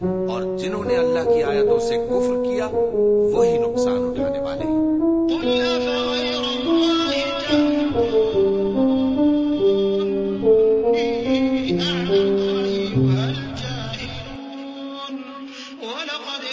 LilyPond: \new Staff \with { instrumentName = "tuba" } { \time 4/4 \tempo 4 = 144 fis2 b4 ais8 gis8 | ais4 b4. ais8 gis4 | ais4 b4 cis'4 dis'4 | e'4 b2. |
e'4 cis'4 d'4 ais8 a8 | g4 c'4 d'4 g4~ | g4 a4 ais4 c'4 | f4 g2 c4 | }